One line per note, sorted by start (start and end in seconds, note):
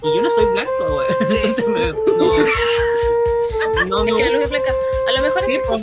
0.02 0.65 A#4
0.65 1.59 C5
1.59 1.91 A#4
1.93 2.56 A4
2.56 3.51 A#4
3.51 3.83 A4
3.89 4.50 A#4
4.50 5.79 C5